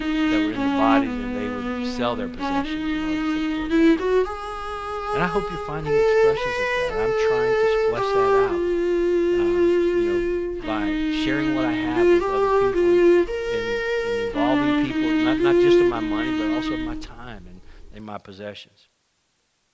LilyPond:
\new Staff \with { instrumentName = "viola" } { \time 4/4 \tempo 4 = 113 dis'4 cis'4 b2~ | b8 cis'8 dis'2 e'8 fis'8 | gis'2. a'4 | b'4 a'2 g'4 |
f'1 | dis'2~ dis'8 f'8 g'4 | f'4 ais'2 d'4 | dis'4 f'4 dis'2 | }